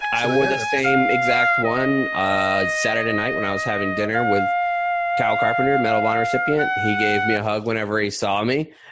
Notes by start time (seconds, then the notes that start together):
0.00 G#5
0.83 F5
1.64 D#5
4.13 F5
6.58 F#5